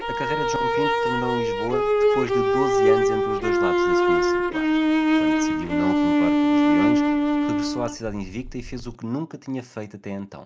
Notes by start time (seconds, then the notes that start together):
0.00 A#4
1.70 G#4
2.28 G4
3.41 F4
4.52 D#4
5.68 D4